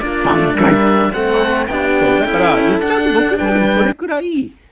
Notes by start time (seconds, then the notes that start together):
0.00 A#3 D4 F4 D5
0.30 A3
0.54 G3 A#4 E5
1.12 A3 C4 A4 F#5
1.66 B3 D4 G4 G5
2.23 C#4 E4 A4
2.79 D4 F#5
3.37 G3 B4 G5